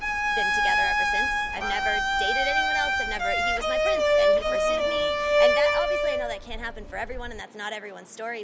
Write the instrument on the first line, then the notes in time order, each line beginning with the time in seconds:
violin
0.00 G#5
1.60 G5
3.19 F5
3.61 D#5
3.99 D5
4.41 D#5
4.79 D5